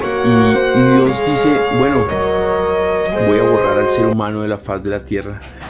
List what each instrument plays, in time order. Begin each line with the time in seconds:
0.00 double bass A#3, horn F#4, flute C#5, violin F#5
0.54 flute C5
1.04 double bass G#3, horn G#4, flute C#5, violin F5
2.08 double bass F#3, horn A#4, violin D#5
3.11 double bass G#3, horn G#4, flute C5
3.63 horn F#4